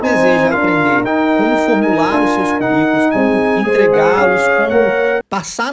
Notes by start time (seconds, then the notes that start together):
0.00 C4 D#4 C5 G#5
0.50 D4 F4 A#4 F5
1.03 D#4 G5
1.81 G#5
2.09 D4 F4
2.59 D#4 F#5
3.10 C4 G#4 G#5
3.63 G#3 G#4 C5
3.92 F#5
4.16 C#4 C#5 F5
4.69 A#3 A#4 F#5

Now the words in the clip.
deseja aprender como formular os seus currículos, como entregá-los, como passar